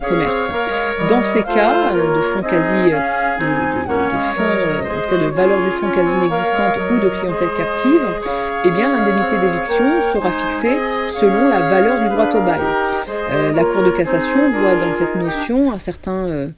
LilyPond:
<<
  \new Staff \with { instrumentName = "flute" } { \time 4/4 \tempo 4 = 124 f''2 dis''4 f''4 | cis''4 dis''4 f''4 gis''4 | fis''8 f''8 dis''2 cis''4 | gis''4 f''4 dis''2~ |
dis''4 f''2. | g''4 gis''2 f''4~ | f''2 g''4 dis''4 | cis''4 c''4 ais'2 | }
  \new Staff \with { instrumentName = "oboe" } { \time 4/4 cis''2. c''4 | ais'4 gis'2. | cis''2 c''4 gis'4 | cis''2. c''4~ |
c''4 cis''2.~ | cis''4 c''4 dis''4 cis''4~ | cis''4 b'8 ais'4. c''4 | ais'4 gis'2~ gis'8 g'8 | }
  \new Staff \with { instrumentName = "clarinet" } { \time 4/4 gis'4 ais'2 f'4~ | f'4 dis'4 cis'4 dis'4 | cis'4 ais'4 gis'8 fis'8 f'4~ | f'4 ais'2 gis'4~ |
gis'1 | ais'4 dis'4 gis'2~ | gis'2 g'4 gis'8 g'8 | f'4 dis'4 f'4. dis'16 d'16 | }
  \new Staff \with { instrumentName = "bassoon" } { \time 4/4 cis'8 c'8 ais8 gis8 g4 a4 | ais4 c'4 cis'4 c'4 | ais8 gis8 fis4 gis4 cis4 | cis'8 c'8 ais8 gis8 fis4 gis4~ |
gis4 cis4 cis'4 c'4 | ais4 gis4 c'4 cis'4~ | cis'4 d'4 dis'4 gis4 | ais4 c'4 d'4 dis'4 | }
>>